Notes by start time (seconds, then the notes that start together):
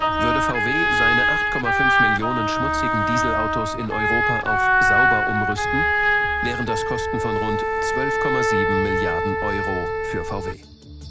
0.00 D#4
0.53 G#4
1.64 G4
2.20 D#4
3.90 G#4
4.44 F#4
5.55 G#4
6.66 A4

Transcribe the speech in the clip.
Würde VW seine 8,5 Millionen schmutzigen Dieselautos in Europa auf sauber umrüsten, wären das Kosten von rund 12,7 Milliarden Euro für VW.